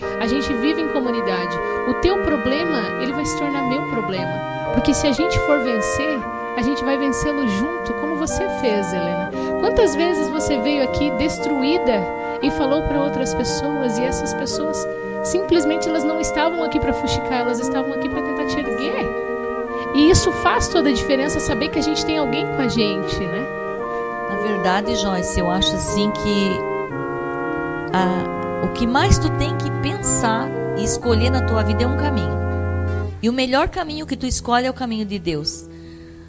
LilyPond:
<<
  \new Staff \with { instrumentName = "trumpet" } { \time 4/4 \tempo 4 = 58 dis''4 d''4 dis''4 f''4 | g''4 f''8 dis''8 d''2 | g''4 dis''4 f''2 | g''2 dis''4 f''4~ |
f''4 dis''2 d''4 | dis''4 f''4 dis''4 d''4 | dis''4 c''4 ais'4 gis'4 | g'2 f'2 | }
  \new Staff \with { instrumentName = "horn" } { \time 4/4 ais'1 | dis''8 d''8 c''4 ais'2 | d''4 g'4 c''4 ais'4~ | ais'2. c''4 |
ais'4. a'8 ais'2~ | ais'1~ | ais'4 gis'8 g'8 f'2~ | f'4 e'4 c'2 | }
  \new Staff \with { instrumentName = "trombone" } { \time 4/4 g'4 f'4 g'4 f'4 | dis'4 f'2. | d'4 dis'2 d'4 | dis'4 d'4 dis'2 |
d'4 dis'8 f'8 g'4 f'4 | g'4 gis'4 g'4 f'4 | dis'2 cis'4 c'4 | cis'4 c'8 ais8 gis2 | }
  \new Staff \with { instrumentName = "tuba" } { \time 4/4 g8 gis8 ais8 gis8 g8 f8 dis8 d8 | c8 ais8 a4 ais2 | b4 c'8 g8 gis8 f8 ais4 | dis4. f8 g4 gis4 |
ais4 c'4 ais4. gis8 | g8 f8 dis8 d8 dis8 g8 ais8 gis8 | g8 dis8 gis4 cis8 dis8 f4 | ais,4 c4 f,2 | }
>>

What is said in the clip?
A gente vive em comunidade. O teu problema, ele vai se tornar meu problema. Porque se a gente for vencer, a gente vai vencê-lo junto, como você fez, Helena. Quantas vezes você veio aqui destruída e falou para outras pessoas e essas pessoas simplesmente elas não estavam aqui para fuxicar, elas estavam aqui para tentar te erguer. E isso faz toda a diferença saber que a gente tem alguém com a gente, né? Na verdade, Joyce, eu acho assim que a, o que mais tu tem que pensar e escolher na tua vida é um caminho. E o melhor caminho que tu escolhe é o caminho de Deus.